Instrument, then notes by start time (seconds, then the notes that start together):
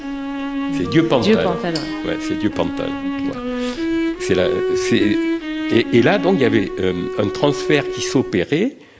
viola
0.00 C#4
0.83 A#3
1.67 D#4
2.50 C#4
3.33 B3
3.77 E4
4.14 F#4
4.98 E4
5.40 D#4
5.81 C#4
6.66 F#4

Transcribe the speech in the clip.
C'est Dieu Pantal. Dieu Pantal. Ouais, c'est Dieu Pantal. Et, là, donc, il y avait euh, un transfert qui s'opérait